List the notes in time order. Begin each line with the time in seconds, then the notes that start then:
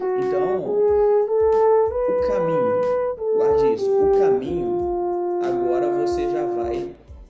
0.00 F#4
0.64 G#4
1.27 A4
1.91 B4
3.18 A4
3.77 G4
4.45 F4